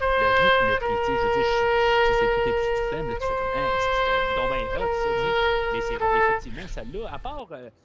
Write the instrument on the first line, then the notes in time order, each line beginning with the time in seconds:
oboe
0.00 C5
0.80 A#4
3.20 C5
4.79 A#4
5.99 A4